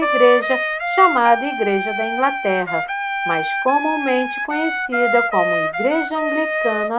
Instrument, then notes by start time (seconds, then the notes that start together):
trumpet
0.00 D5
0.41 D#5
0.79 F5
1.23 G5
2.66 F5
2.88 G5
3.66 G#5
4.49 F#5
4.91 F5
5.31 D#5
5.73 F5
5.90 F#5
6.14 D#5